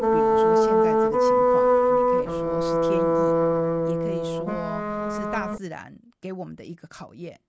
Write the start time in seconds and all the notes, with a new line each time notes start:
0.00 A3
1.11 B3
2.25 E3
4.45 G#3